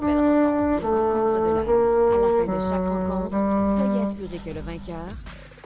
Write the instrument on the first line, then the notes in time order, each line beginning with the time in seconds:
bassoon
0.00 D4
0.81 A3
1.65 A#3
2.45 F#3
3.30 G3